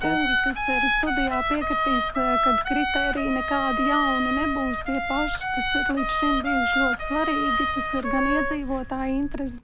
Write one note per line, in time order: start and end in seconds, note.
0.00 0.53 F#5
0.55 1.06 G#5
1.06 1.30 F#5
1.30 1.56 E5
1.60 2.12 D#5
2.14 2.64 E5
2.64 3.16 F#5
3.16 4.84 D#5
4.84 5.37 F5
5.40 5.92 F#5
5.96 6.43 D#5
6.43 6.96 F5
6.99 8.03 D#5
8.03 8.55 C#5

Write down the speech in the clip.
Ka man kungi, kas ir studijā, piekritīs, eh, ka kritēriji nekādi jauni nebūs tie paši, kas ir līdz šim bijuši ļoti svarīgi. Tas ir gan iedzīvotāju intereses,